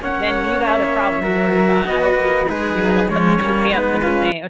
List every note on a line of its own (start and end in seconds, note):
0.00 1.20 A#3
0.00 1.22 C#4
0.00 1.22 C#5
0.00 0.65 F#5
0.65 1.86 E5
1.20 1.82 F#3
1.20 2.46 F#4
1.20 1.84 A#4
1.86 2.14 B3
1.86 2.48 B4
1.86 2.48 D#5
2.14 2.45 A#3
2.48 2.75 G#3
2.48 3.10 D#4
2.48 3.08 G#4
2.48 3.09 B4
2.75 3.06 F#3
3.08 3.38 F3
3.08 3.39 G#3
3.08 3.72 C#4
3.08 3.71 C#5
3.38 3.69 G3
3.38 3.70 A#3
3.70 4.32 G#3
3.70 4.01 B3
3.70 4.02 D#4
3.70 4.32 B4
4.02 4.32 C#4
4.02 4.32 F4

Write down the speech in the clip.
then you got other problems to worry about. I hope you can, you know, don't put the two pants in the same, or